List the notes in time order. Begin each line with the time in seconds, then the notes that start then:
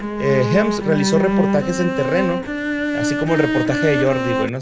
0.00 G#3
0.81 G3
1.60 C4
2.46 D4
3.27 D#4
3.68 D4
4.07 C4